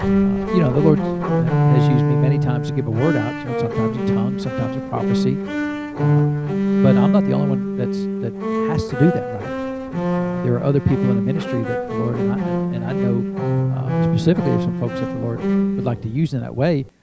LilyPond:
\new Staff \with { instrumentName = "double bass" } { \time 4/4 \tempo 4 = 121 g4 a8 g8 f8 e8 d4~ | d2 d'4 ais8 a8 | g4 c'4 g4 d'4 | d4 g2.~ |
g4 a4 b4 c'4 | f2 g4 c'8 b8 | a8 g8 f4 g4 c4 | e4 f4 c'4 g4 | }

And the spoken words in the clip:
uh, you know, the Lord uh, has used me many times to give a word out, you know, sometimes in tongues, sometimes in prophecy. Uh, but I'm not the only one that's that has to do that, right? Uh, there are other people in a ministry that the Lord and I and, and I know uh, specifically of some folks that the Lord would like to use in that way,